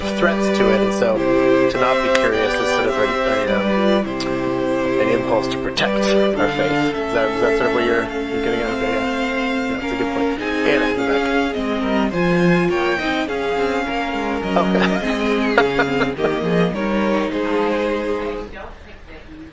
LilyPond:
<<
  \new Staff \with { instrumentName = "violin" } { \time 4/4 \tempo 4 = 104 d''2 c''4 e''4 | g''4 e''4 d''4 c''4~ | c''2 d''4 f''4 | e''2 f''2~ |
f''2 gis''4 f''4 | dis''4 gis''4 g''4 f''4~ | f''4 dis''2 f''4 | dis''4 cis''4 c''2 | }
  \new Staff \with { instrumentName = "violin" } { \time 4/4 b'2 g'4 c''4 | d''4 c''4 b'4 g'4~ | g'2 b'4 a'4~ | a'2. c''4~ |
c''4 ais'4 gis'2~ | gis'8 ais'8 c''4 cis''8 dis''8 gis'4 | ais'2 gis'2 | g'8 gis'8 ais'4 gis'2 | }
  \new Staff \with { instrumentName = "viola" } { \time 4/4 g'2 e'4 g'4~ | g'2~ g'8 f'8 e'4~ | e'2 g'4 d'4 | cis'2. c'4~ |
c'4 cis'4 dis'4 cis'4 | c'4 f'4. dis'8 cis'4~ | cis'2 c'4 cis'8 c'8 | ais4 dis'2. | }
  \new Staff \with { instrumentName = "cello" } { \time 4/4 g2 c4 c'4 | b4 c'4 g4 c4~ | c2 g4 d4 | a1~ |
a4 ais4 c'4 cis'4 | gis8 g8 f4 ais8 c'8 cis'8 c'8 | ais8 gis8 fis4 gis4 cis4 | dis8 f8 g4 gis2 | }
>>